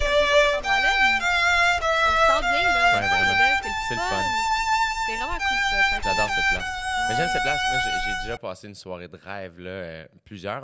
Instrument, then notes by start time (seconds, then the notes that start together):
violin
0.00 D5
0.63 G5
1.20 F5
1.81 E5
2.41 F5
3.01 G5
3.62 A5
5.38 G5
6.02 A5
6.28 G5
6.59 F#5